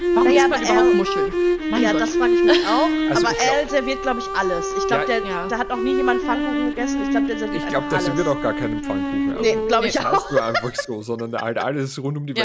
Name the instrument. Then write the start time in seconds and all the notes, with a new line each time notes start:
viola
0.00 F4
0.55 D#4
0.67 F4
1.03 G4
1.32 F4
1.58 D#4
2.12 F4
2.63 D#4
3.14 F4
3.26 A#4
3.68 G4
5.73 F#4
6.22 D4
6.78 C#4
7.30 D4
8.83 C#4
9.34 A3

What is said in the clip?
Warum Naja, isst man aber überhaupt Al- Muscheln? Mein ja, Gott. das frage ich mich auch. Also aber ich glaub- Al serviert, glaube ich, alles. Ich glaube, Ja, der, ja. da hat noch nie jemand Pfannkuchen gegessen. Ich glaube, der serviert Ich glaube, einfach das alles. wird auch gar keinen Pfannkuchen. Nee, glaube ich das auch. heißt nur einfach so, sondern halt alles rund um die Ja.